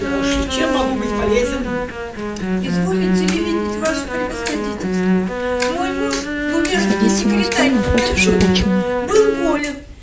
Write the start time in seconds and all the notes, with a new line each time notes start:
0.00 C#4
0.47 C4
0.94 G#3
1.42 C#4
1.64 B3
1.90 A#3
2.15 G#3
2.41 F#3
2.66 F3
2.90 F#3
3.36 G#3
3.85 C#4
4.07 B3
4.31 A#3
4.52 G#3
4.82 F#3
5.27 B3
5.75 C#4
6.23 D4
6.73 G3
7.21 A#3
7.70 B3
8.15 F#3
8.60 B3
9.11 C#4